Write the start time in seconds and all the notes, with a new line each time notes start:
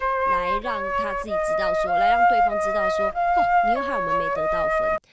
0.00 C5
0.63 C#5
1.27 D#5
1.86 F5
2.49 D#5
3.14 F5
3.75 C#5
4.35 D#5